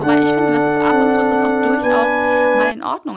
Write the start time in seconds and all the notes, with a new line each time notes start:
0.00 D4 A4 F#5
0.90 C4
1.80 B3 B4 G#5